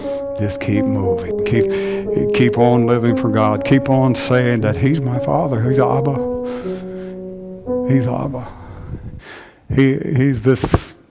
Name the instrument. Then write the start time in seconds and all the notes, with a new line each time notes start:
tuba
0.00 C#4
0.74 C4
1.03 A#3
1.26 G#3
1.53 G3
2.05 G#3
2.54 A#3
3.07 C4
3.55 C#4
4.60 C#3
5.12 C#4
5.63 G#3
5.89 A#3
6.13 B3
6.62 F#3
7.66 B3